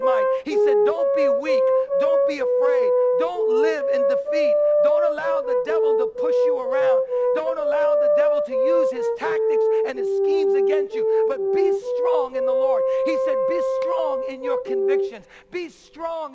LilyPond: \new Staff \with { instrumentName = "horn" } { \time 4/4 \tempo 4 = 127 c''4 gis'4 cis''4 c''4 | cis''4 b'2 a'4 | cis''4 d''2 cis''8 b'8 | a'4 b'4 c''4 b'8. c''16 |
d''2 c''4 ais'8 a'8~ | a'4 g'2 a'4 | g'4 b'4 c''2~ | c''2~ c''8 b'8 g'4 | }